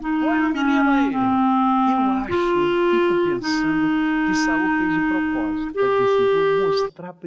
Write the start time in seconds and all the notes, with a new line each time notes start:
0.00 D#4
0.53 C#4
1.10 C4
2.28 F4
3.40 D#4
5.74 G4